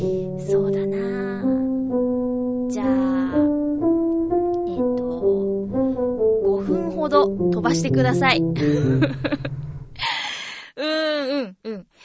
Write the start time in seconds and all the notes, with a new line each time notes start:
0.00 F#3
0.47 G3
1.42 C4
1.90 B3
2.82 C4
3.32 D4
3.81 E4
4.30 F4
4.76 B3
5.21 G3
5.73 C4
5.95 B3
6.17 A3
6.41 G3
6.68 F#3
7.12 G3
7.38 F3
7.61 E3
7.89 C3
8.10 F3
8.31 E3
8.58 D3
8.82 C3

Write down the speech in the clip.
そうだなぁ。じゃあ、えっと、5分ほど飛ばしてください。うーん、うん、うん。